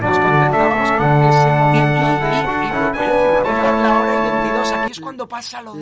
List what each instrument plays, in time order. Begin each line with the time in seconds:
0.00 double bass F#3, trombone D4, flute F#4, trumpet D5
0.27 double bass D3
0.52 double bass A3, flute A4, trumpet E5
0.77 trombone C#4
0.99 double bass D3, trombone D4, trumpet F#5
2.20 trombone E4
2.46 double bass D4, trombone F#4
2.70 double bass C#4, trombone E4
2.93 double bass B3, trombone D4, flute B4, trumpet G#5
3.43 double bass A3, trombone E4, flute C#5, trumpet A5